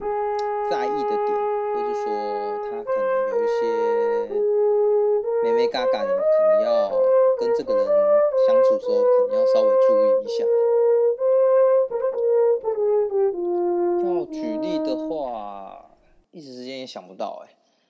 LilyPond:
\new Staff \with { instrumentName = "horn" } { \time 4/4 \tempo 4 = 126 gis'1~ | gis'2 c''4 ais'4~ | ais'4 gis'2 ais'4 | c''8 cis''8 dis''4 d''8 c''4 ais'8 |
c''8 d''4 c''4 b'4 c''8~ | c''4. ais'2 c''8~ | c''4 ais'16 c''16 ais'4 a'16 gis'8. g'8 | f'2 dis'2 | }